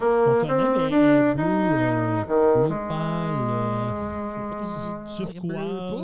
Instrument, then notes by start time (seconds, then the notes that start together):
bassoon
0.00 A#3
0.48 C4
0.90 D4
1.36 D#4
2.27 D#3
2.68 G#3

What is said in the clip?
qu'on connaît, ben, elle est bleue, euh, bleu pâle, euh, je sais pas trop, dirais bleu turquoise.